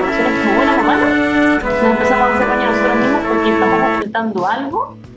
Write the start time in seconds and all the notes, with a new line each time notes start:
0.00 C#4 E4 E5
0.06 A4
0.80 D4 F#5
1.61 G#3 B3 B4 E5
2.40 E4 D5
3.21 A3 A4 C#5